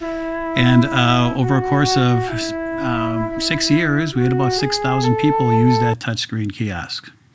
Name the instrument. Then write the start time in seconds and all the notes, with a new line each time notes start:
flute
0.00 E4
1.38 F#4
2.28 E4
4.12 F#4
4.58 G#4
5.03 A4